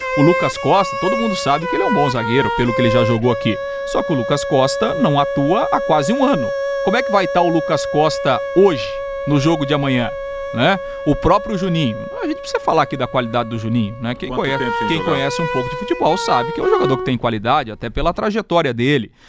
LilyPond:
\new Staff \with { instrumentName = "violin" } { \time 4/4 \tempo 4 = 112 c''4 cis''2 b'4 | ais'4 c''4 cis''2~ | cis''1~ | cis''1~ |
cis''1~ | cis''1~ | cis''2. ais'4 | b'2 ais'4 fis'4 | }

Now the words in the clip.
o Lucas Costa, todo mundo sabe que ele é um bom zagueiro, pelo que ele já jogou aqui. Só que o Lucas Costa não atua há quase um ano. Como é que vai estar o Lucas Costa hoje, no jogo de amanhã? Né? O próprio Juninho. A gente precisa falar aqui da qualidade do Juninho, né? Quem, conhece, quem conhece um pouco de futebol sabe que é um jogador que tem qualidade, até pela trajetória dele,